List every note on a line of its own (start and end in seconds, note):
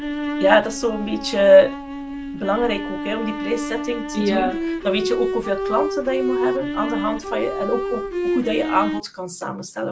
0.00 0.60 D4
0.64 2.42 C#4
2.42 4.50 D4
4.50 4.80 E4
4.82 5.42 F#4
5.42 6.02 G4
6.05 6.59 F#4
6.59 7.19 D4
7.23 8.11 G4
8.11 8.41 F4
8.43 9.00 D#4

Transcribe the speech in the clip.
ja, dat is zo een beetje belangrijk ook, hè, om die prijszetting te doen. Dan weet je ook hoeveel klanten dat je moet hebben aan de hand van je. En ook, ook hoe dat je aanbod kan samenstellen.